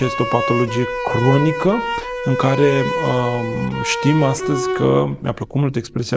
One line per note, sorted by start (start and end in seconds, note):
0.00 0.66 C#5
0.66 1.68 B4
1.68 2.01 A#4
2.01 3.70 B4
3.70 4.38 A#4
4.39 5.06 F#4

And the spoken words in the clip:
este o patologie cronică în care um, știm astăzi că, mi-a plăcut mult expresia